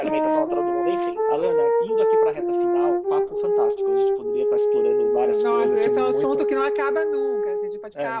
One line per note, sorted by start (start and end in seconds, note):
0.03 0.46 D#4
0.46 1.15 F4
1.15 1.39 A4
1.40 1.87 A#4
1.87 2.34 A4
2.37 3.03 F4
3.03 3.27 G4
3.30 3.76 G#4
3.76 4.20 G4
4.20 7.95 G#4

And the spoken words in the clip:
alimentação natural do mundo, enfim. Alana, indo aqui para a reta final, papo fantástico. A gente poderia estar explorando várias Nossa, coisas. esse assim, é um muito... assunto que não acaba nunca. Assim, a gente pode ficar É.